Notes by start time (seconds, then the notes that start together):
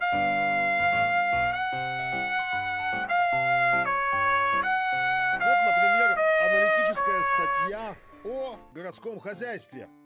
0.00 F5
1.52 F#5
3.08 F5
3.85 C#5
4.62 F#5
5.40 F5
6.16 D#5
6.95 C#5